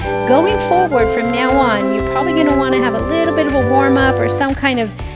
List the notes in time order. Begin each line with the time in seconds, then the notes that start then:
0.00 G3 D4 B4 G5
0.90 A3 C4 A4 F5
1.35 B3
1.78 C4 G4 E5
2.69 G3 D5
3.10 A4
3.55 G2 B3 G4
4.01 F4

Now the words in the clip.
Going forward from now on, you're probably going to want to have a little bit of a warm up or some kind of,